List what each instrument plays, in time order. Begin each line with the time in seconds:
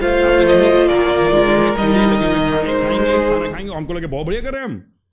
0.00 cello A3, viola F4, violin C5 F5
0.47 violin D#5
0.87 cello A#3, violin A#4 D5
1.31 cello G#3
1.76 cello G3, viola D#4, violin D#5
2.21 cello D#3
2.65 cello G#3, violin C5
3.10 violin G#4